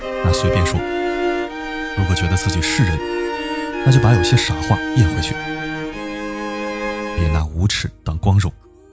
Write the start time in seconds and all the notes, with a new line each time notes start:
0.00 C4 G4 C5 D#5
0.75 D4 F4 A#4 F5
1.48 D#4 G5
2.61 G#5
2.96 D4 F4 A#5
3.34 D#4
3.72 F4 G#5
4.43 D#4 G5
5.19 D#3
5.91 G#3 C5 G#5